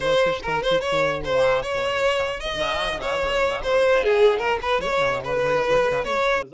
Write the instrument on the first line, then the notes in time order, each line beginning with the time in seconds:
violin
0.00 C5
0.42 A#4
0.62 C5
0.81 C#5
1.24 C5
1.62 C#5
2.40 D#5
3.01 C#5
3.63 C5
4.03 G#4
4.39 A#4
4.62 B4
4.80 C#5
5.24 B4
6.04 C#5